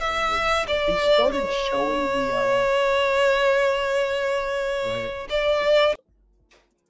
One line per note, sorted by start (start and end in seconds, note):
0.00 0.66 E5
0.67 1.32 D5
1.32 5.27 C#5
5.29 5.95 D5